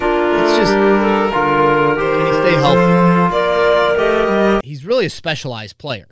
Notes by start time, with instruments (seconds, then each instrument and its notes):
0.00 cello A#3, trombone D4, clarinet F4, violin A#4
0.30 cello A3
0.64 cello G3, clarinet G4
0.99 clarinet A4
1.33 cello D3, trombone F4, clarinet A#4
1.96 cello D#3, trombone G4, violin C5
2.63 cello F3, trombone F4, clarinet A4
3.30 cello A#3, clarinet A#4, violin D5
3.95 cello A3, trombone G4, violin D#5
4.27 cello G3